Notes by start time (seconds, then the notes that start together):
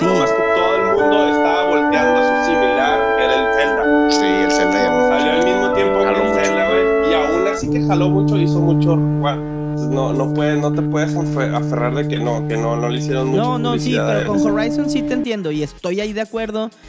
0.00 C#4 E4 A4 E5
0.97 D4 F#5
1.89 B3 B4 G5
2.83 C#4 E4 A4
3.81 D4 F#5
4.78 B3 B4
5.72 G3 E5
6.65 A3 C#4 A4
7.60 D3 D4 F#5
14.30 D4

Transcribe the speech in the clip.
Sí. Nomás que todo el mundo estaba volteando a su similar, que era el Zelda. Sí, el Zelda llamó. Salió al mismo tiempo Jaló que el mucho. Zelda, güey. Y aún así que jaló mucho, hizo mucho. bueno, entonces no, no, puedes, no te puedes afe- aferrar de que no, que no, no le hicieron mucho. No, no, sí, pero con Horizon sí te entiendo y estoy ahí de acuerdo